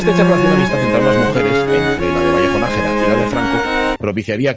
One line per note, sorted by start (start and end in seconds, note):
0.00 0.36 F3
0.00 0.66 F4
0.00 0.69 C#5
0.00 0.99 G#5
0.36 0.67 F#3
0.67 1.33 G#3
0.67 1.33 D#4
0.67 1.35 C5
1.00 1.33 F#5
1.33 1.98 C#3
1.33 1.66 C#4
1.33 1.98 G#4
1.33 1.66 F5
1.66 1.98 D#4
1.66 1.99 F#5
1.98 2.65 C#4
1.98 2.64 F4
1.98 2.64 C#5
1.98 3.31 G#5
2.64 3.32 G#3
2.64 3.30 D#4
2.64 3.30 C5
3.30 3.64 A#3
3.30 3.63 C#4
3.30 3.96 A#4
3.30 3.96 F#5
3.64 3.96 C4
3.64 3.96 D#4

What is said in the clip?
estrecha relación de amistad entre ambas mujeres, entre la de Vallejo Nájera y la de Franco, propiciaría